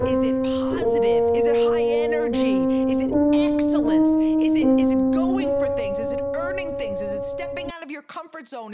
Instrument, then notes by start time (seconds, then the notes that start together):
tuba
0.00 C4
0.80 A#3
2.31 C4
3.11 D4
3.83 D#4
4.62 C4
5.38 C#4